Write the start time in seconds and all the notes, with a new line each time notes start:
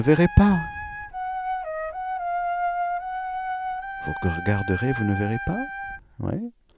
0.00 G#5
1.11 F#5
1.64 D#5
1.91 F#5
2.18 F5
2.99 F#5
3.81 G5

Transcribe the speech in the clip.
verrez pas. Vous regarderez, vous ne verrez pas Oui.